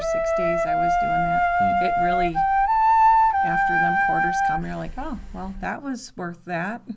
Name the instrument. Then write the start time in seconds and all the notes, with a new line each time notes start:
flute
0.00 E5
0.65 F5
2.34 G5
2.66 A5
3.32 G5